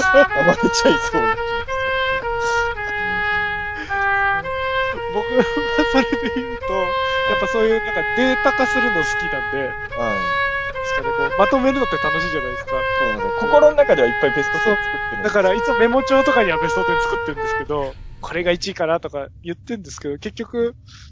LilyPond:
\new Staff \with { instrumentName = "oboe" } { \time 4/4 \tempo 4 = 109 fis'8 gis'8 ais'4 a'8 ais'8 c''4 | ais'4 gis'2 g'4 | c''4 ais'2. | c''2 gis'2~ |
gis'2 cis''4. c''8 | ais'8 c''8 cis''2 c''4 | ais'4 gis'2. | ais'4 c''4 ais'4. a'8 | }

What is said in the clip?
思われちゃいそうな気がしちゃって。うん僕はそれで言うと、やっぱそういうなんかデータ化するの好きなんで、はい。ですかね、こう、まとめるのって楽しいじゃないですか。そうなんですよ。心の中ではいっぱいベスト10作ってるんですだから、いつもメモ帳とかにはベスト10作ってるんですけど、これが1位かなとか言ってるんですけど、結局、